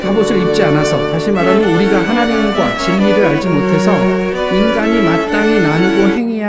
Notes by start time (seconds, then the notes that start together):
0.00 D3 A3 F#4 D5
1.35 A3 C#4 A4 E5
1.58 D4 F#5
1.83 C#4 E4
2.06 B3 D4 D5
2.27 A3 C#4
2.53 G#3 B3 E5
2.75 A#3 C#4 C#5
2.98 B3 D4 B4 D5
3.21 E4 C#5
3.43 F#3 F#4 A#4
4.32 B3 B4 D5
4.59 C#4
4.78 E4 A4 E5
5.28 D4 F#5
5.74 C#4 E4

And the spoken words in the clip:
갑옷을 입지 않아서 다시 말하면 우리가 하나님과 진리를 알지 못해서 인간이 마땅히 나누고 행해야